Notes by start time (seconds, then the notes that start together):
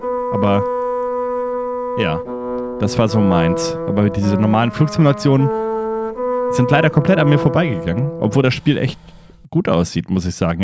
0.00 B3
2.24 B2
3.06 E3
4.20 F#3
4.58 G#3
5.36 A3
6.14 B3
6.91 E3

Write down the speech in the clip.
Aber ja, das war so meins. Aber diese normalen Flugsimulationen sind leider komplett an mir vorbeigegangen, obwohl das Spiel echt gut aussieht, muss ich sagen.